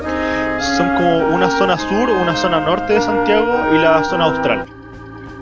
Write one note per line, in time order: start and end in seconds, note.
0.00 0.61 C4
0.00 0.58 D#4
0.00 1.18 G#4
0.00 0.58 D#5
0.58 1.72 C#4
0.58 1.18 C#4
0.58 1.16 F5
1.17 1.75 A#3
1.17 1.76 A#4
1.17 1.74 G5
1.72 2.89 G#3
1.72 2.88 D#4
1.72 2.93 C5
1.72 2.31 G#5
2.32 3.47 F5
2.89 3.47 A#3
2.89 3.49 D4
2.89 4.65 A#4
3.48 4.06 D#3
3.48 3.78 D#4
3.48 4.65 G5
3.79 4.08 D4
4.06 4.64 E3
4.06 4.65 C4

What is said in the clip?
Son como una zona sur, una zona norte de Santiago y la zona austral.